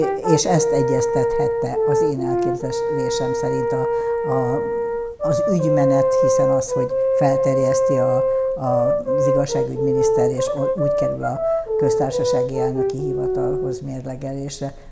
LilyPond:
\new Staff \with { instrumentName = "horn" } { \time 4/4 \tempo 4 = 139 g'8 a'8 ais'2. | a'4 f'4 ais'2~ | ais'1 | d''4 c''2~ c''8 b'8 |
c''1 | d''4 c''4 ais'8 a'4. | c''16 d''16 c''8 d''4 f''16 e''8. a'4 | b'4 a'8 g'8 fis'2 | }